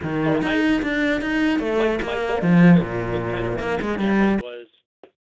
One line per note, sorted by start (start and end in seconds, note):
0.03 0.41 D#3
0.41 0.81 D#4
0.82 1.21 D4
1.21 1.59 D#4
1.59 1.99 A3
2.02 2.42 A#3
2.42 2.80 F3
2.80 3.58 A#2
3.58 3.78 A#3
3.81 3.98 G#3
3.98 4.38 G3